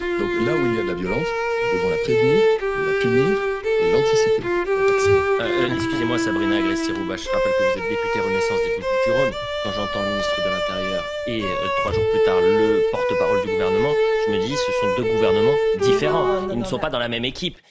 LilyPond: \new Staff \with { instrumentName = "violin" } { \time 4/4 \tempo 4 = 116 f'2 ais'2 | a'4 g'2 a'4~ | a'8 f'8 g'4. f'8 e'4~ | e'2 c''4 ais'4~ |
ais'4 c''4 d''2~ | d''2 cis''4 a'4~ | a'4 b'4 a'2 | b'4 a'4. g'8 fis'4 | }